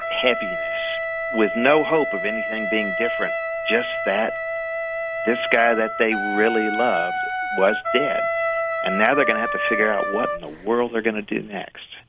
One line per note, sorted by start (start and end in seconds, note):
0.00 6.09 E5
6.10 7.83 F#5
7.83 9.11 E5
9.11 10.42 D5